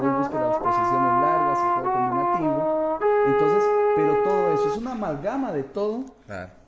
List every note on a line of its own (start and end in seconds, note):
0.00 0.30 C#4
0.31 0.61 D#4
0.63 1.83 F4
1.83 2.11 F#4
2.11 2.41 F4
2.41 3.00 D#4
3.00 4.80 G#4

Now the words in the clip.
vez busque las posesiones largas, el juego combinativo. Entonces, pero todo eso es una amalgama de todo